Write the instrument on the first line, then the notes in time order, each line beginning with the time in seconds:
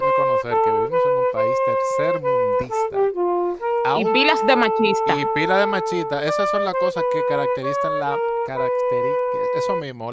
saxophone
0.00 C5
0.49 A4
0.89 B4
1.34 C5
2.21 B4
2.68 A4
2.90 G4
3.12 F4
3.59 A#4
4.01 A4
6.25 D5
6.71 C5
6.93 B4
7.60 C#5
8.05 A#4
8.54 B4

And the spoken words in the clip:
reconocer que vivimos en un país tercermundista. y pilas de machista. Y pilas de machista. Esas son las cosas que caracterizan la eso mismo,